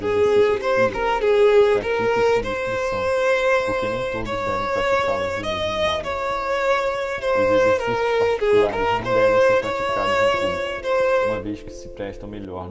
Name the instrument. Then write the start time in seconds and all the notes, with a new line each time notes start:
violin
0.00 G#4
0.61 C5
0.93 A#4
1.21 G#4
1.82 A#4
2.43 C5
4.25 C#5
5.43 D#5
6.03 C#5
7.21 C5
7.78 A#4
8.39 G#4
8.72 A#4
9.04 C5
9.62 C#5
10.82 C5